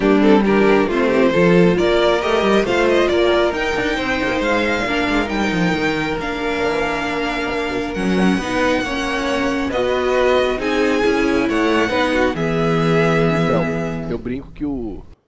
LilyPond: <<
  \new Staff \with { instrumentName = "violin" } { \time 4/4 \tempo 4 = 136 g'8 a'8 ais'4 c''2 | d''4 dis''4 f''8 dis''8 d''4 | g''2 f''2 | g''2 f''2~ |
f''2 fis''2~ | fis''2 dis''2 | gis''2 fis''2 | e''1 | }
  \new Staff \with { instrumentName = "violin" } { \time 4/4 d'4 g'4 f'8 g'8 a'4 | ais'2 c''4 ais'4~ | ais'4 c''2 ais'4~ | ais'1~ |
ais'2. b'4 | cis''2 b'2 | gis'2 cis''4 b'8 fis'8 | gis'1 | }
  \new Staff \with { instrumentName = "viola" } { \time 4/4 ais8 c'8 d'4 c'4 f'4~ | f'4 g'4 f'2 | dis'2. d'4 | dis'2 d'2~ |
d'2 cis'4 dis'4 | cis'2 fis'2 | dis'4 e'2 dis'4 | b1 | }
  \new Staff \with { instrumentName = "cello" } { \time 4/4 g2 a4 f4 | ais4 a8 g8 a4 ais4 | dis'8 d'8 c'8 ais8 gis4 ais8 gis8 | g8 f8 dis4 ais2~ |
ais2 fis4 b4 | ais2 b2 | c'4 cis'4 a4 b4 | e1 | }
>>